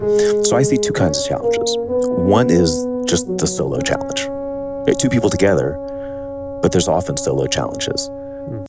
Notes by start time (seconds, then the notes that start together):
0.00 G#3
0.97 C#4
1.41 A#3
1.87 B3
3.26 F#3
3.75 C#4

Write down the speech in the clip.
that So I see two kinds of challenges. One is just the solo challenge, Right, two people together, but there's often solo challenges Hmm.